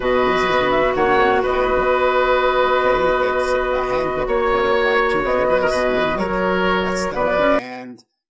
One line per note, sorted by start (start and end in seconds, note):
0.00 0.47 B2
0.00 7.59 F#4
0.00 0.93 B4
0.00 0.70 D#5
0.51 0.95 B3
0.70 0.94 E5
0.94 1.43 A#3
0.94 1.42 C#5
0.94 1.42 F#5
1.42 4.27 B3
1.42 4.27 B4
1.42 4.27 D#5
4.27 5.22 A#3
4.27 5.22 C#5
4.27 5.46 C#5
5.24 5.71 B3
5.24 6.18 D#5
5.49 5.60 B4
5.61 5.70 A#4
5.70 6.17 B2
5.70 6.18 B4
6.17 7.12 F#3
6.17 7.14 A#4
6.17 7.13 C#5
7.13 7.37 B3
7.13 7.59 B4
7.13 7.59 D5
7.37 7.59 C#4